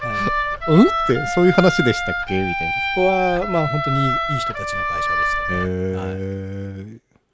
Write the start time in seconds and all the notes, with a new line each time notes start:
0.00 D5
0.60 E5
1.13 F5
2.26 G5
3.41 E5
4.54 D5